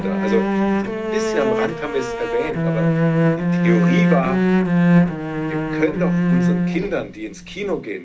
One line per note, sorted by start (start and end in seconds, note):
0.00 0.85 G3
0.85 1.69 A3
1.69 2.54 A#3
2.54 3.38 E3
3.38 4.23 F3
4.24 4.65 F#3
4.65 5.07 F3
5.09 5.93 D#3
5.96 6.80 F3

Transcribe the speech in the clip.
da. Also so ein bisschen am Rand haben wir es erwähnt, aber die Theorie war, wir können doch unseren Kindern, die ins Kino gehen,